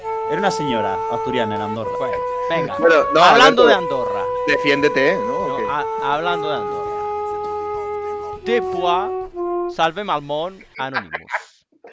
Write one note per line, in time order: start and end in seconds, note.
0.00 1.76 A4
1.81 2.67 B4
2.67 3.55 C#5
3.57 5.75 B4
5.75 6.18 A4
6.18 8.39 G#4
8.39 9.27 F#4
9.31 9.75 F4